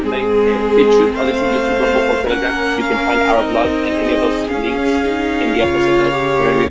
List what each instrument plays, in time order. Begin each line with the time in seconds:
0.00 cello G#3, viola C4, violin G#4
1.13 cello A3, violin C5 F5
2.24 cello A#3, viola C#4, violin A#4 F#5
2.80 violin F5
3.36 cello C4, viola D#4, violin D#5
3.94 violin G#4
4.48 viola C#4, cello C#4, violin F5
5.04 viola D#4
5.59 cello C#3, viola F4, violin C#5
6.11 viola G4